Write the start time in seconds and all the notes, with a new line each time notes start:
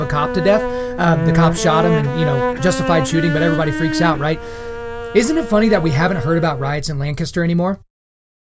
0.00 B3
1.03 E3
1.56 A3
2.05 B3
2.57 C4
3.10 D4
3.61 D#4
4.15 A#3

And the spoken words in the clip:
a cop to death, um, the cop shot him and, you know, justified shooting, but everybody freaks out, right? Isn't it funny that we haven't heard about riots in Lancaster anymore?